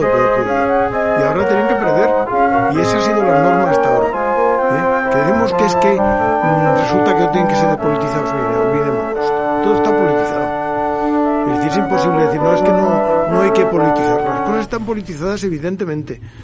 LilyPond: <<
  \new Staff \with { instrumentName = "flute" } { \time 4/4 \tempo 4 = 131 dis''4 f''8 fis''8 gis''4 fis''4~ | fis''4 f''4 dis''4 f''4 | g''8. ais''16 gis''4 g''2 | a''4 g''2 fis''4 |
g''4 e''2. | fis''1~ | fis''8 e''8 fis''2 d''4 | e''2 fis''2 | }
  \new Staff \with { instrumentName = "horn" } { \time 4/4 c''4 cis''4 dis''4 cis''4 | c''4 gis'8 ais'8 c''4 cis''4~ | cis''4 c''2.~ | c''2 b'4 a'4 |
b'4 a'2.~ | a'1~ | a'2 cis''4 fis'4 | b'4 a'2. | }
  \new Staff \with { instrumentName = "trombone" } { \time 4/4 gis'2. ais'4 | dis'4 f'8 fis'8 gis'2 | cis'8 dis'8 f'2 e'4 | f'8 e'8 d'2.~ |
d'4 cis'2. | d'1~ | d'2 cis'4 d'4~ | d'4 cis'4 d'4 cis'4 | }
  \new Staff \with { instrumentName = "bassoon" } { \time 4/4 gis4 cis'4 c'4 ais4 | gis4 cis'4 c'4 cis'4 | ais4 gis8 ais8 c'2 | f4 g8 a8 b8 c'8 d'4 |
g4 a2. | d1 | d'4. cis'8 b8 ais8 b8 fis8 | g8 e8 a4 d2 | }
>>